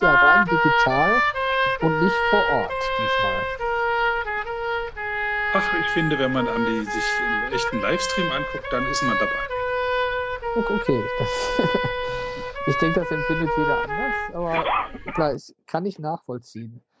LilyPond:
\new Staff \with { instrumentName = "oboe" } { \time 4/4 \tempo 4 = 134 f'4 ais'4 d''4 c''4 | ais'2 c''2 | ais'4. gis'8 ais'4 gis'4~ | gis'2~ gis'16 ais'4 gis'8.~ |
gis'8. ais'8 c''2 cis''8.~ | cis''4~ cis''16 b'2 ais'8.~ | ais'16 b'2.~ b'8. | cis''4 b'4 ais'4 gis'4 | }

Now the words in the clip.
ja rein digital und nicht vor Ort diesmal. Ach, ich finde, wenn man an die sich in echten Livestream anguckt, dann ist man dabei. Okay, das, ich denke, das empfindet jeder anders, aber klar, das kann ich nachvollziehen.